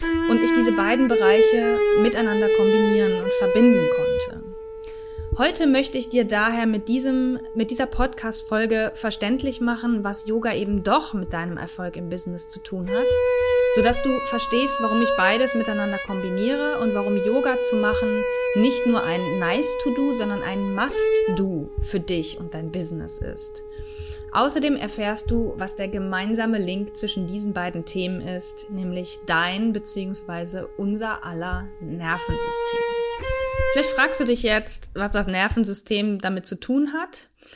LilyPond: \new Staff \with { instrumentName = "violin" } { \time 4/4 \tempo 4 = 56 e'4 a'8 gis'8 a'4 b'4 | a'1~ | a'1 | b'4 cis''2 b'4~ |
b'2.~ b'8 a'8 | gis'1~ | gis'1~ | gis'2 ais'4 c''4 | }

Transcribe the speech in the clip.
und ich diese beiden Bereiche miteinander kombinieren und verbinden konnte. Heute möchte ich dir daher mit diesem, mit dieser Podcast-Folge verständlich machen, was Yoga eben doch mit deinem Erfolg im Business zu tun hat sodass du verstehst, warum ich beides miteinander kombiniere und warum Yoga zu machen nicht nur ein Nice to do, sondern ein Must do für dich und dein Business ist. Außerdem erfährst du, was der gemeinsame Link zwischen diesen beiden Themen ist, nämlich dein bzw. unser aller Nervensystem. Vielleicht fragst du dich jetzt, was das Nervensystem damit zu tun hat.